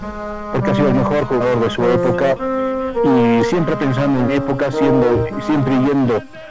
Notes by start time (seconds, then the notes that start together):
0.01 G#3
0.60 G3
1.17 G#3
1.78 F3
2.37 C4
2.94 A#3
3.53 G#3
4.13 C#3
4.71 D#3
5.29 G#3